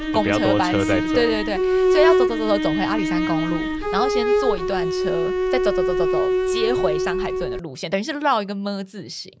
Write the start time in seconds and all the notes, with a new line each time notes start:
0.00 D#4
1.54 F#4
2.29 D#4
3.81 G#4
4.57 F#4